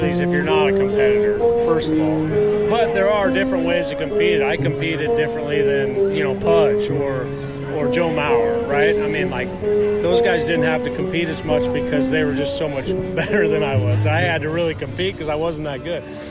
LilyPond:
\new Staff \with { instrumentName = "tuba" } { \time 4/4 \tempo 4 = 131 f4 g4 gis4 ais4 | dis4 gis4 ais4 c'4 | cis'4 gis4 cis4 ais4 | gis4 g4 gis4 cis4~ |
cis4 b4 ais4 gis4 | fis4 gis4 ais4 b4 | fis4 b4 c'4 cis'4 | fis4 gis4 gis,4 cis4 | }